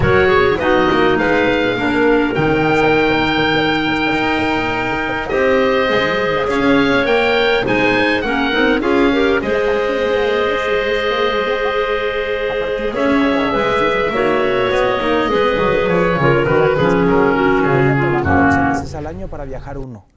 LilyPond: <<
  \new Staff \with { instrumentName = "oboe" } { \time 4/4 \tempo 4 = 102 cis''4 dis''4 f''2 | g''1~ | g''4 dis''2 f''4 | g''4 gis''4 fis''4 f''4 |
dis''1~ | dis''2 e''2~ | e''4 dis''2 cis''4 | b'4 ais'4 gis'4 fis'4 | }
  \new Staff \with { instrumentName = "clarinet" } { \time 4/4 ais'8 gis'8 fis'4 b'4 ais'4~ | ais'1~ | ais'4 c''2 cis''4~ | cis''4 c''4 ais'4 gis'8 ais'8 |
c''1~ | c''2 cis''4 b'4 | cis''2 b'4. ais'8~ | ais'8 gis'4 fis'4 f'8 cis'4 | }
  \new Staff \with { instrumentName = "clarinet" } { \time 4/4 fis'4 dis'2 d'4 | dis'1~ | dis'4 g'4 gis'2 | ais'4 dis'4 cis'8 dis'8 f'8 g'8 |
gis'1~ | gis'1 | fis'4. dis'8 gis'4. f'8 | fis'8 cis'2~ cis'16 b16 ais4 | }
  \new Staff \with { instrumentName = "double bass" } { \time 4/4 fis4 b8 ais8 gis4 ais4 | dis2. dis'4~ | dis'4 c'4 gis4 cis'4 | ais4 gis4 ais8 c'8 cis'4 |
gis1~ | gis2 cis'4 gis4 | ais4 b8 ais8 gis8 fis8 f8 cis8 | dis8 f8 fis4 cis4 fis,4 | }
>>